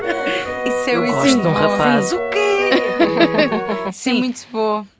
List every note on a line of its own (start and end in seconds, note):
0.00 0.45 A#3
0.00 3.03 F#4
0.00 0.43 C#5
0.00 0.45 F#5
0.43 0.89 B3
0.43 0.88 B4
0.43 0.90 D#5
0.89 1.34 A#3
0.89 1.35 C#5
0.89 1.37 E5
1.34 2.12 B3
1.34 2.12 B4
1.34 2.13 D#5
2.12 2.57 A#3
2.12 2.56 C#5
2.12 2.58 E5
2.56 3.01 B3
2.56 3.45 B4
2.56 3.00 D#5
3.00 3.47 E3
3.00 3.49 G#4
3.00 3.90 C#5
3.45 3.90 F#3
3.45 3.69 F#4
3.45 3.90 A#4
3.69 3.90 E4